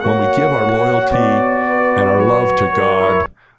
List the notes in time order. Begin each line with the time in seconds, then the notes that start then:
0.00 A#3 F#4 C#5 F#5
1.10 B3 D5
1.67 B4
2.16 F#3 C#5
2.73 A#4
2.98 E4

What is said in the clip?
When we give our loyalty and our love to God,